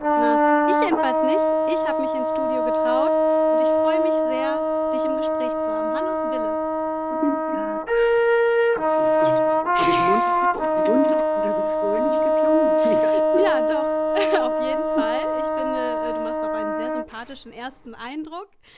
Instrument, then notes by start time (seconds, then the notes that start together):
trombone
0.00 D4
0.95 D#4
7.87 A#4
8.77 D#4
9.65 F4
10.58 D#4